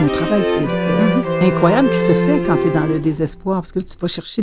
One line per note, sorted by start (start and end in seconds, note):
0.00 0.63 C4
0.00 0.35 D#4
0.00 0.30 G4
0.07 0.66 D#5
0.36 0.65 F4
0.36 0.62 A4
0.62 1.23 F3
0.62 2.13 G4
0.62 1.22 B4
0.62 1.23 D5
1.23 1.83 E3
1.23 3.01 C5
1.23 1.54 C5
1.54 1.83 A#4
1.83 2.43 F3
1.83 2.42 A4
2.14 2.74 F4
2.42 3.03 C3
2.42 3.02 G4
2.74 3.03 E4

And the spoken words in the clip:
y a un travail qui est- Mhm. incroyable qui se fait quand tu es dans le désespoir, parce que tu vas chercher